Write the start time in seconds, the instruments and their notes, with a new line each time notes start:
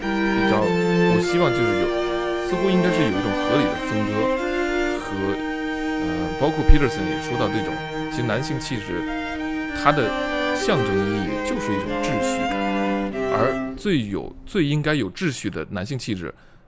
0.00 cello G3, viola E4, violin A#4 G5
0.60 cello F3, viola F4, violin A4 A5
1.22 cello A#3, violin D5 F5
1.88 violin G5
2.49 cello A3, violin C5
2.80 viola D#4
3.11 cello B3, viola D4, violin D5
3.75 cello C4, viola D#4, violin C5
4.36 cello D4, viola F4, violin F5
4.67 violin A#4
4.99 cello D#4, viola D#4, violin G5
6.24 cello D#3
8.77 cello D#4
9.06 violin F5
9.38 violin G5
9.68 cello D4
9.99 cello C4, viola D4, violin D5
10.29 cello B3
10.59 cello C4, viola D#4, violin G4
10.93 cello A#3
11.25 cello G#3, violin C5
11.55 violin B4
11.86 viola D4, violin C5 F5
12.17 viola C4
12.48 cello G3, viola D4, violin B4
13.11 cello C3, viola C4, violin G4 E5